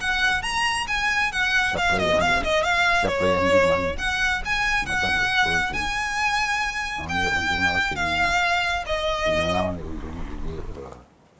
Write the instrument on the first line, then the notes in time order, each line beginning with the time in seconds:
violin
0.00 F#5
0.42 A#5
0.87 G#5
1.32 F#5
1.77 F5
1.98 D#5
2.20 F5
2.43 D#5
2.63 F5
3.07 C#5
3.98 F#5
4.45 G#5
4.86 F#5
5.73 G#5
7.08 G5
7.95 F5
8.86 D#5